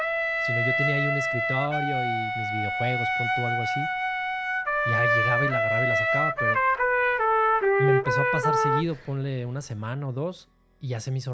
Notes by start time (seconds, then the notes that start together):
0.00 E5
1.71 F#5
4.65 D5
5.50 E5
6.37 D5
6.55 C5
6.78 B4
7.19 A4
7.62 G4
8.05 B4
8.43 A4